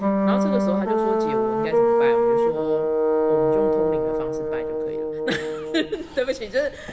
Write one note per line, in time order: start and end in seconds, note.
0.00 0.84 G3
0.84 1.68 A3
1.70 2.52 A#3
2.52 5.90 D#3